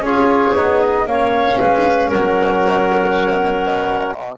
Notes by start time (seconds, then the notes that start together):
0.00 C#4 F4 G#4 C#5
0.55 B3 D#4
0.80 D#5
1.06 A#3 C#4 C#5 F5
1.58 G#3 B4
2.08 F#3 A#4 F#5